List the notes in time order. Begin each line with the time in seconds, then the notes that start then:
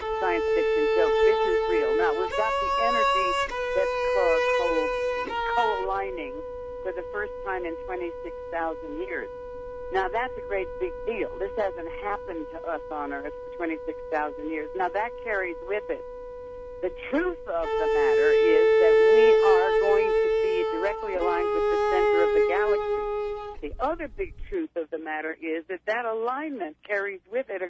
0.00 A4
2.30 C#5
3.50 B4
5.28 A#4
5.84 B4
17.63 A4
21.19 G#4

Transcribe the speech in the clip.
science fiction joke. This is real. Now we've got the energy that's co co co-aligning for the first time in 26,000 years. Now that's a great big deal. This hasn't happened to us on Earth for 26,000 years. Now that carries with it the truth of the matter is that we are going to be directly aligned with the center of the galaxy. The other big truth of the matter is that that alignment carries with it a